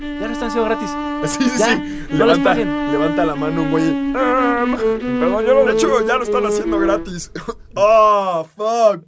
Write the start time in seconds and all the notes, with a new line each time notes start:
0.00 D4
2.09 C#4
2.49 D4
3.34 C#4
4.18 D4
4.35 C#4
4.58 B3
4.78 A3
5.01 B3
5.37 A3
6.24 G#3
6.64 E3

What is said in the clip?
ya no están siendo gratis. Sí, sí, Ya, sí. no Levanta, levanta la mano un güey. "Um, Perdón, yo lo de hecho, ya lo están haciendo gratis. oh, fuck.